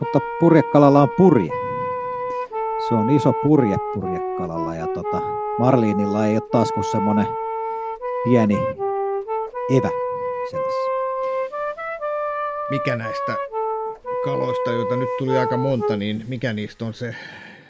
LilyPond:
\new Staff \with { instrumentName = "saxophone" } { \time 4/4 \tempo 4 = 120 ais'2. b'4~ | b'4 a'2 gis'4 | fis'4 e'8 fis'8 gis'2~ | gis'4 a'2. |
b'4 c''8 g'4 a'8 b'4~ | b'4 c''2 d''8 e''8 | d''2 cis''4 a'4 | b'2~ b'8 a'4 gis'8 | }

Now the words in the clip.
mutta purjekkalalla on purje. Se on iso purje purjekkalalla ja tota, Marliinilla ei ole taas kuin semmoinen pieni evä selässä. Mikä näistä kaloista, joita nyt tuli aika monta, niin mikä niistä on se